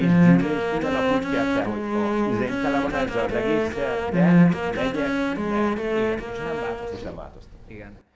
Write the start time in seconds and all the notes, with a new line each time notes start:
0.00 F3
0.40 A#3
0.81 C4
1.22 C#4
1.65 G#3
2.48 C#4
2.90 C4
3.08 A#3
3.30 A3
3.71 A#3
4.12 F3
4.52 A#3
4.76 C4
4.94 C#4
5.36 G#3
5.77 A3
6.19 A#3